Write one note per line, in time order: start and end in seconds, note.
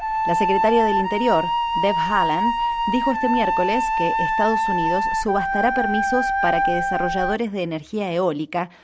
0.00 1.02 A5
1.02 3.13 A#5
3.13 5.23 A5
5.27 7.36 G5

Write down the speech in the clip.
La secretaria del Interior, Deb Haaland, dijo este miércoles que Estados Unidos subastará permisos para que desarrolladores de energía eólica